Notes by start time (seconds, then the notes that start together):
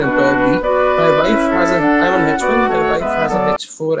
0.00 B2 D4 F#4 B4
0.60 B3 F#4 B4 D5
1.20 C#4 E4 E5
1.50 A4
1.77 D4 F#5
2.08 C#4 E4
2.38 B3 F#4 D5
2.66 A3 C#5
2.99 G#3 B3 B4 E5
3.28 F#3 A4 D5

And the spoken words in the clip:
employer B. My wife has a, I'm on H1, my wife has a H4